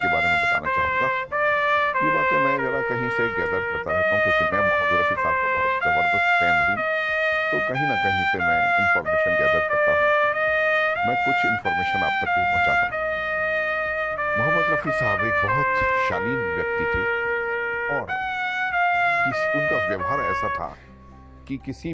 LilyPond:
\new Staff \with { instrumentName = "trumpet" } { \time 4/4 \tempo 4 = 93 f''4 c''4 d''4 c''4 | ais'2 dis''4 d''4 | c''4 f''4. dis''4. | g''4 f''4 dis''4 d''4 |
dis''4 f''4 g''4 f''4 | dis''2 d''4 dis''8 d''8 | c''4 ais'2. | fis''4 f''4 dis''4 cis''4 | }